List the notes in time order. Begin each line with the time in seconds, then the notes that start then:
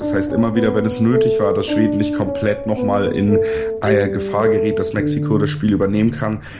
0.00 D4
0.28 C#4
0.54 B3
1.11 A3
1.67 D4
2.24 C#4
2.75 B3
3.28 A3
3.84 G3
4.39 A3
4.96 D3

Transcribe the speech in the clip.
Das heißt, immer wieder, wenn es nötig war, dass Schweden nicht komplett nochmal in äh, Gefahr gerät, dass Mexiko das Spiel übernehmen kann,